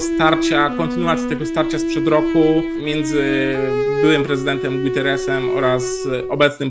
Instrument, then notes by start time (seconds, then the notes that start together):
viola
0.00 E4
0.68 B3
1.40 E4
2.85 D#4
3.53 G#4
4.25 F#4